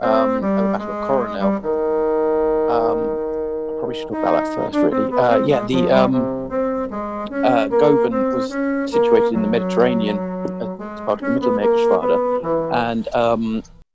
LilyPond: \new Staff \with { instrumentName = "bassoon" } { \time 4/4 \tempo 4 = 150 c'4 g4 gis4. g8 | dis1~ | dis2~ dis16 dis'4. d'16~ | d'16 c'8 b8 c'8 gis8 f8 g8 c8.~ |
c16 c'4 gis4 cis'4 ais8.~ | ais16 c'4 cis'4 ais4 fis8.~ | fis2. gis4 | cis'8 b8 ais4 b4 e4 | }